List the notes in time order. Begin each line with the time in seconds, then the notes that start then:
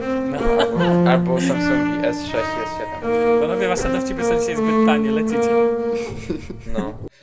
0.00 C4
0.39 A#3
0.75 F3
1.52 D4
2.27 D#4
3.02 A#3
3.81 C4
4.18 A#3
4.55 A3
5.30 A#3